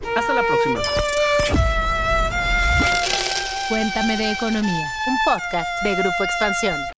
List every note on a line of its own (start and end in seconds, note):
0.03 0.75 A#4
0.75 1.52 D5
1.54 2.30 E5
2.30 3.06 F5
3.06 4.60 G5
4.62 5.37 A5
5.37 6.91 F5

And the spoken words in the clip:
Hasta la próxima. Cuéntame de Economía, un podcast de Grupo Expansión.